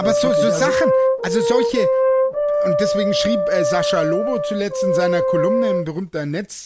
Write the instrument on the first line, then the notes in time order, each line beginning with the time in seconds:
horn
0.00 D5
0.58 C5
1.18 A#4
1.72 C5
2.33 D5
4.70 C5